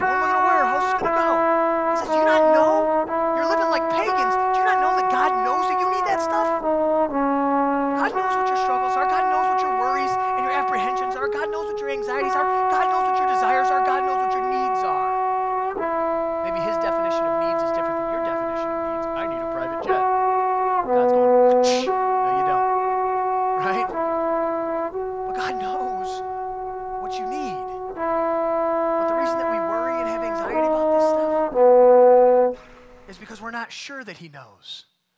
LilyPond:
\new Staff \with { instrumentName = "trombone" } { \time 4/4 \tempo 4 = 59 fis'4 e'4 dis'4 e'4 | fis'2 e'8 dis'8 cis'4 | fis'2. gis'4 | fis'2.~ fis'8 e'8~ |
e'2.~ e'8 fis'8~ | fis'8 b4 fis'2 e'8~ | e'8 fis'2. e'8~ | e'2 dis'4 b4 | }